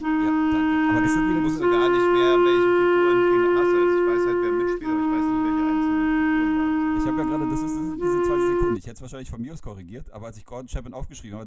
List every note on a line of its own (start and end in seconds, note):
0.00 1.59 D#4
1.59 4.79 F4
4.80 7.97 D#4
7.97 8.77 F4